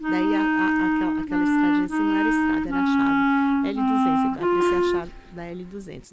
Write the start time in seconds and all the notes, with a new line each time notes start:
0.00 D#4
1.27 D4
1.88 D#4
2.67 C#4
3.73 C4
4.39 F4